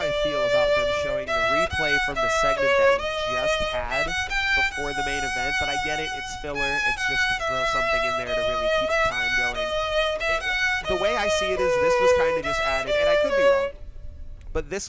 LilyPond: \new Staff \with { instrumentName = "violin" } { \time 4/4 \tempo 4 = 140 d''2. e''4 | fis''4 e''4 cis''4 dis''4~ | dis''4 e''8 fis''8 g''4 fis''4~ | fis''2.~ fis''16 gis''8.~ |
gis''16 fis''4 e''2 dis''8.~ | dis''8. e''8 fis''4 dis''4. e''16~ | e''16 fis''4 dis''4.~ dis''16 b'4~ | b'4 e''4 d''4 cis''4 | }